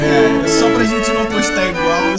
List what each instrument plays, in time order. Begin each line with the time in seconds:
0.00 cello A3, viola C#4, violin E4 A4
0.40 cello C#4, viola E4, violin A4 E5
0.87 cello A3, viola A4, violin C#5
1.29 cello D4, violin D5 F#5
1.52 violin C#5
1.72 cello B3, viola D4, violin B4 G5
1.94 cello C#4, viola E4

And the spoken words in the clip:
que É, eu- só pra gente não apostar igual, eu